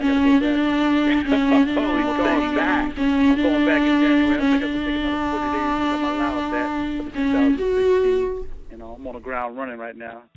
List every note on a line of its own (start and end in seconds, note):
0.00 0.41 C#4
0.41 1.25 D4
1.25 1.66 C#4
1.66 2.92 D4
2.97 3.36 C#4
3.36 4.39 D4
4.39 4.59 C#4
4.59 7.11 D4
7.15 7.57 C#4
7.58 8.42 F#4